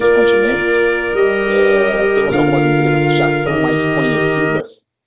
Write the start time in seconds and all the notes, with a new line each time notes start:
0.00 A#3 F4 A#4 D5
1.13 G3 G4 D#5
2.30 D3 F4 F5
3.45 D#3 G4 D#5